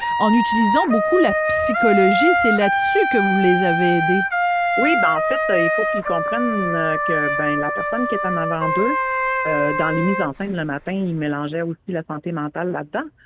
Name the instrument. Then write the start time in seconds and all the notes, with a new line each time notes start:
trumpet
0.00 A#5
0.89 D#5
1.73 F5
2.60 G5
4.31 F5
5.15 D#5
6.04 D5
8.60 C5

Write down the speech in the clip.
en utilisant beaucoup la psychologie. C'est là-dessus que vous les avez aidés. Oui, ben en fait, il faut qu'ils comprennent que ben la personne qui est en avant d'eux, euh, dans les mises en scène le matin, ils mélangeaient aussi la santé mentale là-dedans.